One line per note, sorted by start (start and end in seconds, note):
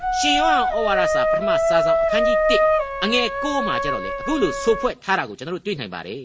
0.00 0.69 F#5
0.69 1.39 D#5
1.39 2.09 E5
2.09 2.79 D#5
2.79 4.88 C#5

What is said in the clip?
ရှင်ယောဟန်ဩဝါဒစာပထမစာဆောင်အခန်းကြီး1အငယ်6မှာကျတော့လေအခုလိုဆိုဖွဲ့ထားတာကိုကျွန်တော်တို့တွေ့နိုင်ပါတယ်